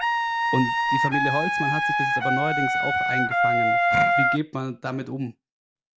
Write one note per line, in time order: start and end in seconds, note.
0.00 1.09 A#5
1.11 2.20 G#5
2.20 3.29 F#5
3.30 4.36 F5